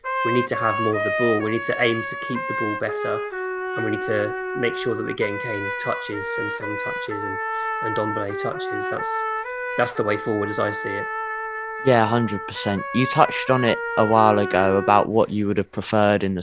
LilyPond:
\new Staff \with { instrumentName = "trumpet" } { \time 4/4 \tempo 4 = 127 c''4 cis''4 dis''4 cis''4~ | cis''4 c''4 gis'4 fis'4~ | fis'2. b'4~ | b'4 ais'4 b'4 a'4~ |
a'4. g'8 fis'4 a'4 | b'4 a'2.~ | a'2~ a'8 b'8 cis''4 | b'8 cis''8 ais'4 fis'2 | }